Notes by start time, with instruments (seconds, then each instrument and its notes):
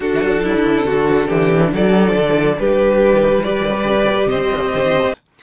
0.00 cello D4, viola D4, violin F#4 A4
0.44 violin E4
0.84 cello D3, violin F#4
1.27 cello E3, violin G4
1.72 cello F#3, violin A4 D5
2.14 cello D3
2.59 cello G3, violin G4 B4
3.42 viola G4, violin B4 D5
4.29 cello C4, violin C5 D#5